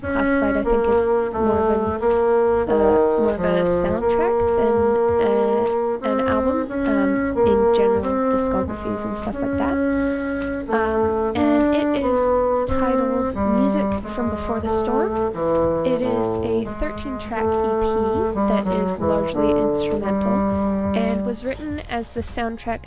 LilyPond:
\new Staff \with { instrumentName = "bassoon" } { \time 4/4 \tempo 4 = 90 cis'4 ais4 a4 ais4 | dis4 f4 ais2~ | ais4 c'4 cis'4 ais4 | c'4 gis4 cis'2 |
a4 d'4 b4 c'4 | g4 gis4 a4 e4 | a,4 gis4 a4. g8 | fis8 e8 d4 g2 | }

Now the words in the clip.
classified i think as more of an uh, more of a soundtrack than uh, an album um, in general discographies and stuff like that. Um, and it is titled music from before the storm it is a 13 track EP that is largely instrumental and was written as the soundtrack